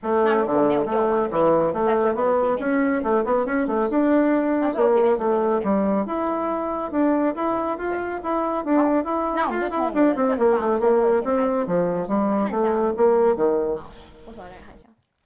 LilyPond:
\new Staff \with { instrumentName = "bassoon" } { \time 4/4 \tempo 4 = 139 a4 d4 a4 e4 | a4 b4 cis'4 a8 b8 | cis'8 a8 d'2 ais4 | a4 g4 e'2 |
d'4 e'4 f'4 e'4 | d'4 e'4 f'8 e'8 d'8 c'8 | ais8 a8 ais4 c'4 f4 | g4 a4 ais4 dis4 | }